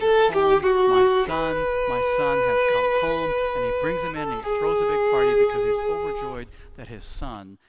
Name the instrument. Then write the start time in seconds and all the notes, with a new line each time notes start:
violin
0.00 A4
0.33 G4
0.62 F#4
1.29 B4
4.14 A4
4.43 G#4